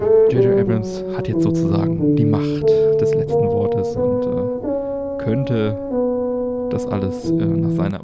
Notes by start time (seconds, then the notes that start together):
0.00 A3
0.35 G3
0.66 F#3
1.32 E3
1.98 D3
2.61 A3
3.29 A#3
3.95 B3
4.63 C#4
5.90 B3
7.24 E3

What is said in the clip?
J.J. Abrams hat jetzt sozusagen die Macht des letzten Wortes und äh, könnte das alles äh, nach seiner